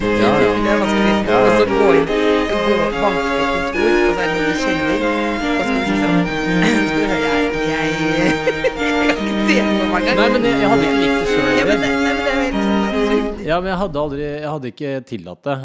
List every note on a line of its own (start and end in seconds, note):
0.00 0.40 G#2
0.00 1.64 D#4
0.00 0.82 G#4
0.00 0.61 C5
0.40 0.82 G#3
0.63 0.83 C#5
0.82 1.23 G3
0.82 1.23 A#4
0.82 1.25 D#5
1.25 1.67 G#3
1.25 1.67 G#4
1.25 1.66 C5
1.64 2.07 A#3
1.64 2.05 C#4
1.64 2.07 G4
1.64 1.86 A#4
1.86 2.06 G#4
2.06 2.49 C4
2.06 2.48 D#4
2.06 2.49 G#4
2.06 2.90 D#5
2.48 2.91 G#3
2.48 3.73 G#4
2.48 2.93 C5
2.91 3.74 C#4
2.91 3.75 C#5
2.91 3.72 F5
3.72 4.15 D4
3.72 4.16 F4
3.72 4.56 A#4
3.72 4.14 G#5
4.17 5.41 D#4
4.17 4.37 D#4
4.17 5.00 G5
4.37 4.58 D4
4.56 4.79 C4
4.56 5.39 C5
4.80 4.98 A#3
4.98 5.40 G#3
4.98 6.24 F5
5.40 5.60 A#3
5.40 5.62 D4
5.40 9.98 A#4
5.61 5.82 G#3
5.61 5.85 C4
5.84 6.05 G3
5.84 6.26 D4
6.06 6.27 F3
6.24 6.47 D#3
6.24 7.30 D#4
6.24 7.07 G5
6.47 6.67 F3
6.68 6.86 G3
6.86 7.07 D#3
7.07 7.49 A#3
7.07 7.49 F5
7.30 7.51 D4
7.52 8.75 D#3
7.52 8.77 D#4
7.52 8.75 G5
8.75 9.17 A#3
8.75 9.16 D4
8.75 9.15 F5
9.15 10.00 G3
9.15 10.41 D#4
9.15 9.98 D#5
9.98 10.42 G#3
9.98 12.48 G#4
9.98 10.39 C5
10.41 10.83 C#3
10.41 11.25 C#4
10.41 11.26 F5
10.84 11.24 C#4
11.24 11.66 C4
11.24 11.66 D#4
11.24 11.66 F#5
11.66 12.88 C#4
11.66 12.50 C#4
11.66 12.49 F5
12.51 12.91 G3
12.51 12.92 A#4
12.51 13.35 D#5
12.88 13.33 G#3
12.88 13.30 C4
12.88 13.34 G#4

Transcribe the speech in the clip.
Ja, ja. det er vanskelig. Ja, ja. Og så gå inn, gå, banke på et kontor, og så er det noen du kjenner, og så skal du si sånn Skal du høre her, jeg Jeg kan ikke se det på meg engang. Nei, men jeg, jeg hadde ikke likt det sjøl Ja, men det, nei, men det er jo helt sånn absurd. Ja, men jeg hadde aldri Jeg hadde ikke tillatt det.